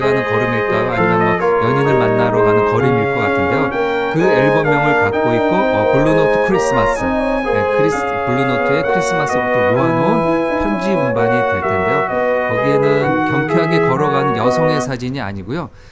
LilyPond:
<<
  \new Staff \with { instrumentName = "trumpet" } { \time 4/4 \tempo 4 = 129 dis''2 f''8 dis''8 cis''4~ | cis''4 c''4 f''2 | g''4 gis''4 f''4 g''4~ | g''4 gis''4 ais''4 gis''4~ |
gis''4 f''2 fis''4 | dis''4 gis''2. | fis''4 e''4 dis''4. e''8 | fis''4 e''4 cis''4 dis''4 | }
  \new Staff \with { instrumentName = "horn" } { \time 4/4 c''2. ais'4~ | ais'4 gis'2. | ais'4 c''4 ais'2 | c''2 cis''4 dis''8 cis''8 |
c''4 cis''2. | b'2. cis''4~ | cis''4 ais'4 b'2~ | b'8 ais'8 gis'4 ais'4 b'4 | }
  \new Staff \with { instrumentName = "trombone" } { \time 4/4 gis'2 a'4 f'4 | dis'2 cis'2~ | cis'4 dis'4 d'4 dis'4~ | dis'2 g'8 f'8 dis'4 |
gis'2. fis'4~ | fis'4 e'2. | fis'2. gis'4 | fis'4 gis'4 fis'2 | }
  \new Staff \with { instrumentName = "tuba" } { \time 4/4 gis4. fis8 f4 ais8 gis8 | g4 gis4 cis4 cis'8 c'8 | ais4 gis4 ais4 dis'8 d'8 | c'8 ais8 gis4 ais4 c'4 |
ais8 gis8 cis'4. b8 ais4 | b4 e4 e'8 dis'8 cis'8 b8 | ais4 fis4 b4 gis4 | dis4 e4 fis4 b4 | }
>>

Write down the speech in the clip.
가는 걸음일까요? 아니면 뭐 연인을 만나러 가는 걸음일 것 같은데요. 그 앨범명을 갖고 있고 어 블루노트 크리스마스. 크리스 블루노트의 크리스마스 곡들을 모아 놓은 편집 음반이 될 텐데요. 거기에는 경쾌하게 걸어가는 여성의 사진이 아니고요.